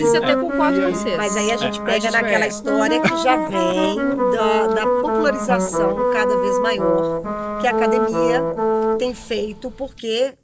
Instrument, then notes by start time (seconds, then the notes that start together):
bassoon
0.00 A#3
0.22 C4
0.47 C#4
0.89 G#3
2.63 C#4
2.86 D#4
3.07 E4
3.27 D#4
3.52 E4
3.74 D#4
3.95 C#4
4.16 B3
4.37 A3
4.81 B3
5.06 A3
5.26 G#3
5.47 F#3
5.71 E3
5.95 B3
6.76 E3
7.23 G#3
7.68 A3
8.11 E3
8.55 A3